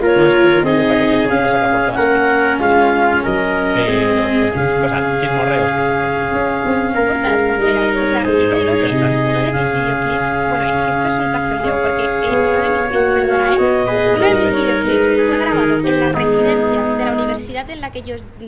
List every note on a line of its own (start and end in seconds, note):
0.00 0.62 A#3
0.00 0.65 F4
0.00 0.65 A#4
0.00 0.63 C#5
0.62 1.27 C4
0.62 1.28 D#4
0.62 1.94 G#4
0.62 1.28 D#5
1.28 3.86 C#4
1.28 1.94 C#4
1.28 1.93 F5
1.93 2.58 A#3
1.93 2.60 A#4
1.93 2.58 F#5
2.58 3.23 G#3
2.58 3.23 F4
2.58 3.23 F5
3.23 3.87 F#3
3.23 3.87 A#4
3.23 4.53 D#5
3.86 4.52 G#3
3.86 4.51 C4
3.86 6.93 G#4
4.53 6.31 C#3
4.53 7.60 C#4
4.53 7.60 F5
6.31 6.63 C#4
6.64 6.94 C4
6.93 7.25 A#3
6.93 8.22 A#4
7.25 7.57 G#3
7.57 8.21 G3
7.57 9.53 D#4
7.57 7.92 D#5
7.93 8.23 C#5
8.23 8.90 G#3
8.23 11.62 G#4
8.23 8.55 C5
8.59 8.89 C#5
8.89 9.54 C3
8.89 9.52 D#5
9.52 11.63 C#3
9.52 11.59 C#4
9.52 12.90 F5
11.59 12.28 C#4
11.59 12.88 G#4
11.59 13.86 C#5
12.29 12.92 B3
12.90 13.56 A#3
12.90 13.87 F#4
12.90 13.25 F#5
13.28 13.57 F5
13.57 14.19 B3
13.57 14.51 D#5
13.86 14.19 G#4
13.86 14.18 B4
14.19 14.83 G3
14.19 16.13 D#4
14.19 15.17 A#4
14.51 14.84 C#5
14.85 15.50 G#3
14.85 15.49 B4
15.17 15.81 G#4
15.49 16.14 D#3
15.49 15.81 A#4
15.83 16.13 G4
15.83 16.14 C5
16.13 17.43 G#3
16.13 17.44 B3
16.13 17.42 D#4
16.13 17.43 G#4